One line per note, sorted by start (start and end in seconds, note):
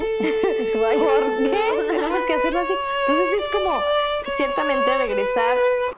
0.00 2.10 A4
2.10 2.52 B4
2.52 3.36 C#5
3.38 4.23 D5
4.24 5.07 C#5
5.07 5.92 B4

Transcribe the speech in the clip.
eh? ¿Por qué tenemos que hacerlo así? Entonces es como ciertamente regresar